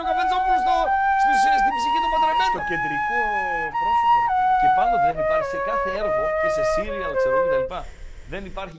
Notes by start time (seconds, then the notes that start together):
0.00 F#5
0.85 G5
1.70 A#5
2.57 G#5
3.72 A#5
4.27 F#5
4.84 F5
5.14 D#5
5.40 C#5
5.98 D#5
6.86 C#5
7.14 C5